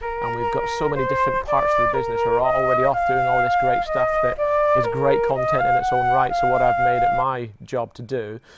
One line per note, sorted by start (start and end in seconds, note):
0.01 0.95 A#4
0.95 1.43 C5
1.47 1.93 D5
1.93 2.41 A#4
2.41 2.90 D#5
2.92 3.86 F5
3.86 4.34 D#5
4.37 4.83 D5
4.83 5.31 A#4
5.34 5.58 D#5
5.58 5.80 F5
5.80 6.28 F#5
6.28 7.24 F5